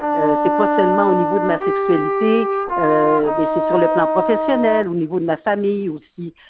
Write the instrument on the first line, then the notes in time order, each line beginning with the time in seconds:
trombone
0.00 D4
1.60 G4
2.69 F4
3.26 D#4